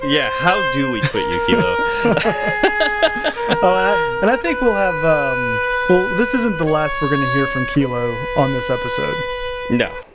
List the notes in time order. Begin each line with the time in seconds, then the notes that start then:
0.00 C5
1.13 A#4
2.23 G#4
3.35 A#4
4.44 B4
6.65 C#5
7.79 B4